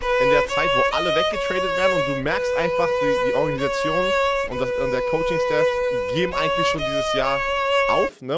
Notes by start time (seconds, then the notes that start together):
0.01 B4
0.48 C#5
0.91 D#5
1.32 C#5
2.27 B4
3.58 C#5
4.51 B4
6.31 C#5
6.78 D#5
7.23 C#5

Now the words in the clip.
in der Zeit, wo alle weggetradet werden und du merkst einfach, die, die Organisation und, das, und der Coaching-Staff geben eigentlich schon dieses Jahr auf ne?